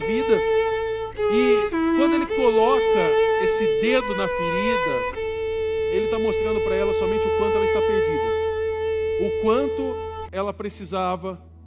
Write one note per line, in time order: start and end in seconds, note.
0.00 1.12 A4
1.16 1.72 G#4
1.72 2.29 E4
2.29 3.98 A4
3.98 5.13 B4
5.14 10.29 A4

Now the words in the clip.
vida. E quando ele coloca esse dedo na ferida, ele está mostrando para ela somente o quanto ela está perdida, o quanto ela precisava